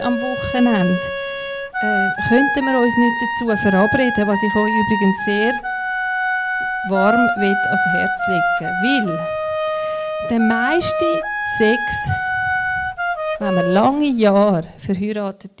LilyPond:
\new Staff \with { instrumentName = "clarinet" } { \time 4/4 \tempo 4 = 139 cis''1 | fis''4 gis''4 ais''2 | gis''2 ais''2 | gis''4 fis''2. |
f''4 fis''2 f''4 | fis''4 dis''2. | fis''4 dis''4 gis''2 | fis''2 f''8 dis''8 cis''4 | }